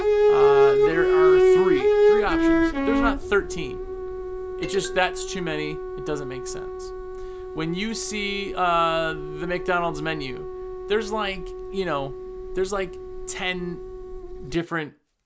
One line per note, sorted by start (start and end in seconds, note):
0.00 0.91 G#4
0.92 1.79 F#4
1.79 2.24 G#4
2.29 2.73 E4
2.73 3.15 C#4
3.15 14.52 F#4